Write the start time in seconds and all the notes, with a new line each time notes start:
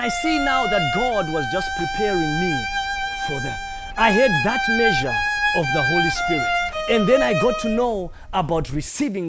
0.00 F5
1.11 G5
3.95 G#5
4.48 G5
5.06 G#5
5.62 G5
6.15 F5
6.72 D#5